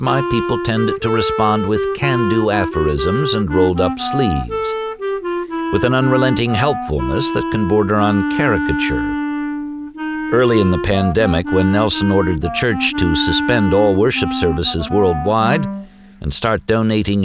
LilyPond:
\new Staff \with { instrumentName = "clarinet" } { \time 4/4 \tempo 4 = 121 f'4. g'8 a'4. g'8 | f'4 e'8 fis'8 g'4 d'8 c'8 | b4 a'4 g'8 f'8 e'4 | d'4 b4 e'2 |
d'1 | dis'4 f'4 ais8 c'8 d'4 | dis'4 ais8 c'8 d'2~ | d'8 c'4 b16 a16 b4 g4 | }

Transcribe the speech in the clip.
my people tend to respond with can do aphorisms and rolled up sleeves, with an unrelenting helpfulness that can border on caricature. Early in the pandemic, when Nelson ordered the church to suspend all worship services worldwide and start donating